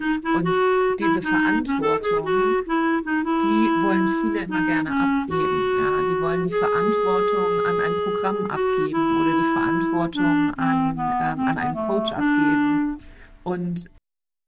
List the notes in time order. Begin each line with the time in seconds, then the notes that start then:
0.00 D#4
0.22 E4
0.43 F#4
0.98 E4
1.22 D#4
1.64 C#4
1.80 A4
2.01 G#4
2.22 F#4
2.66 E4
3.03 D#4
3.23 E4
4.48 D#4
4.85 C#4
5.28 F#4
6.48 G#4
8.52 F#4
8.89 E4
10.12 D4
10.56 C4
10.94 B3
11.34 C4
11.56 B3
11.73 A3
12.16 D4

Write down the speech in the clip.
Und diese Verantwortung, die wollen viele immer gerne abgeben. Ja, die wollen die Verantwortung an ein Programm abgeben oder die Verantwortung an, ähm, an einen Coach abgeben. Und